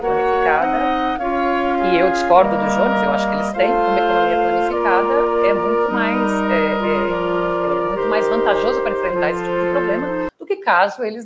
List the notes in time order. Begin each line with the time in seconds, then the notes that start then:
0.00 A#3 F#4 C#5 F#5
0.58 C4 D#4 D#5
1.18 C#4 F4 C#5 F5
1.78 G#4
2.34 G3 A#3 A#4 D#5
3.52 A3 F4 C5 F5
4.71 A#3 A#4 D5
5.87 G3 D#4 D#5
6.79 F4
7.06 F3 D5
7.93 D#3 G4 C5
9.11 F3 F4 A4
10.04 D#4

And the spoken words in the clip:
planificada, e eu discordo do Jones, eu acho que eles têm, uma economia planificada é muito mais, é, é, é muito mais vantajoso para enfrentar esse tipo de problema do que caso eles